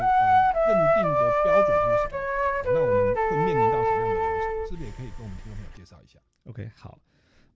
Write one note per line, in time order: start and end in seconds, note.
0.00 0.53 F#5
0.53 1.03 E5
1.03 2.08 D5
2.11 2.64 C#5
2.64 3.15 B4
3.15 4.73 A4